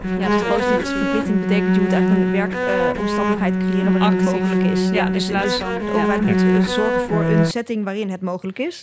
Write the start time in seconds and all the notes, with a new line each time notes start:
0.02 F#3
0.23 G#3
0.41 A#3
0.59 B3
0.83 C#4
1.24 F#3
2.53 B3
2.96 G#3
3.37 F#3
5.39 B3
5.62 A#3
5.80 G#3
6.23 F#3
6.66 B3
7.11 E3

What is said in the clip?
Of je ja moet dus een positieve verplichting betekent... je moet eigenlijk een werkomstandigheid creëren Een waarin actief- het mogelijk is. Ja, dus, in plaats dus van- de overheid Ja. moet eh, zorgen voor een setting waarin het mogelijk is.